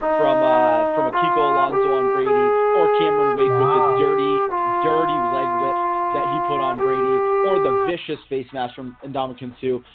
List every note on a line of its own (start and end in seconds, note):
0.01 1.12 D#4
1.12 1.69 F4
1.71 2.25 G4
2.25 3.38 G#4
3.38 4.50 G4
4.50 6.76 F4
6.79 7.91 G4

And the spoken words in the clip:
from uh from a Kiko Alonso on Brady or Cameron Wake Wow. with the dirty, dirty leg whip that he put on Brady or the vicious face mask from Ndamukong Suh.